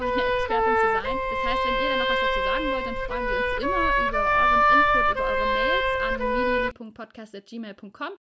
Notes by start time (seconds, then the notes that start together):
0.00 B4
0.48 A4
1.03 C5
3.08 B4
3.61 C#5
4.12 D5
5.15 C5
6.19 B4